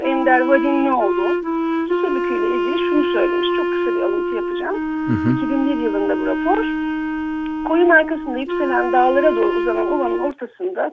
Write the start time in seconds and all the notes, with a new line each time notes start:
0.00 E4
0.96 F4
1.41 E4
1.87 F4
4.69 D#4
8.46 F4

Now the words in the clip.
Ender Vadinlioğlu Kisebükü ile ilgili şunu söylemiş. Çok kısa bir alıntı yapacağım. Hı hı. 2001 yılında bu rapor. Koyun arkasında yükselen dağlara doğru uzanan ovanın ortasında